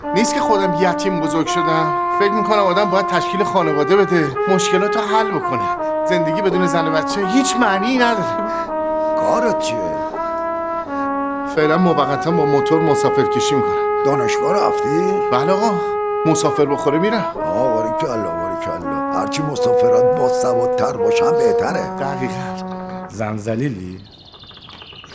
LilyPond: \new Staff \with { instrumentName = "trombone" } { \time 4/4 \tempo 4 = 83 d'2 f'2~ | f'4 g'4 gis'4 g'8 f'8 | dis'4 cis'4 fis'4 e'4 | dis'2 e'4 cis'4 |
fis'4 gis'2.~ | gis'2. e'4 | dis'4 e'4 cis'4 b4~ | b4 ais4 fis2 | }